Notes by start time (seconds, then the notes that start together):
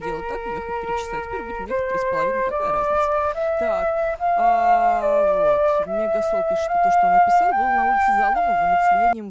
0.00 A#4
1.69 C5
2.50 D5
3.33 E5
4.18 F5
5.01 D5
5.85 E5
6.68 F5
7.51 G5
8.34 F5